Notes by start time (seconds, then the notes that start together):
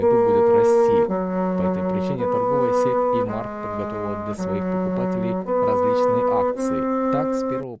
0.00 A#3
1.08 F#3
2.17 B3
3.27 G#3
4.37 F#3
5.44 B3
6.55 C4